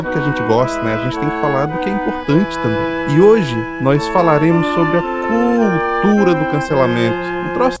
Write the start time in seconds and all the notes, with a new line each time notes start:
0.00 B2 D#4 F#4 B4
0.56 G#3 E4 B4 E5
1.10 A3 C#5 F#5
1.67 B3 D#4 B4
2.22 E3 E4 G#5
3.92 A3 C#5 A5
4.47 D4 F4 D5
5.00 C4 A4
5.56 A#3 D5 G5
6.14 C4 E4 C5
6.67 F3 F4 G#5